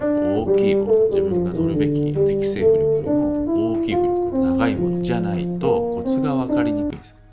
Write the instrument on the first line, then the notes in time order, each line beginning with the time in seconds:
tuba
0.00 D4
0.46 G3
0.86 A3
1.11 G3
1.30 F3
1.54 E3
1.72 D3
2.14 G3
2.59 A3
3.05 D4
3.46 E4
3.91 F4
4.31 C4
4.77 F3
5.61 A#3
6.04 C4
6.48 D4